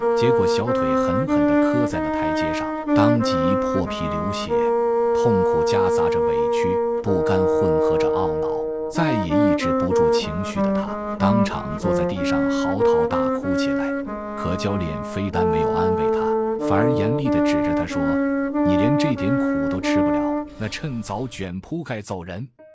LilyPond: \new Staff \with { instrumentName = "bassoon" } { \time 4/4 \tempo 4 = 94 ais4 c'4 d'4 dis'4~ | dis'8 d'8 c'4 gis4 ais4~ | ais2. dis4~ | dis2 dis'8 d'8 c'8 ais8 |
gis8 g8 gis8 g8 gis8 f8 cis'4 | ais8 c'8 cis'4 gis2 | a2 d4 d'4 | cis'4 d'4 cis'4 d'4 | }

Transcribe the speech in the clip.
结果小腿狠狠地磕在了台阶上，当即破皮流血，痛苦夹杂着委屈、不甘混合着懊恼，再也抑制不住情绪的他，当场坐在地上嚎啕大哭起来。可教练非但没有安慰他，反而严厉地指着他说：“你连这点苦都吃不了，那趁早卷铺盖走人。”